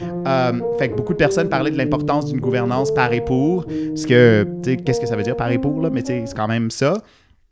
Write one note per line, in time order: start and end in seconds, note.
0.00 0.59 F3
0.59 0.90 A#3
0.90 1.20 G#3
1.22 1.50 G3
1.50 1.80 D#3
1.80 2.40 D3
2.42 2.72 G3
2.76 3.04 A3
3.04 3.64 A#3
3.66 4.24 D#3
4.24 4.85 F3
4.85 5.45 A#3
5.45 6.04 C4
6.04 6.34 C#4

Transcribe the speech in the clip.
Euh, fait que beaucoup de personnes parlaient de l'importance d'une gouvernance par et pour. Ce que, qu'est-ce que ça veut dire par et pour, là? Mais c'est quand même ça.